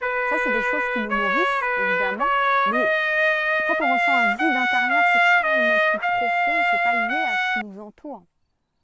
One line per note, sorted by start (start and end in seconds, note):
0.01 1.09 B4
1.09 1.61 C#5
1.61 2.15 B4
2.19 2.72 C#5
2.72 3.81 D#5
3.81 4.35 F5
4.38 4.90 F#5
4.90 5.43 F5
5.43 5.97 D#5
6.02 7.09 F5
7.09 7.61 F#5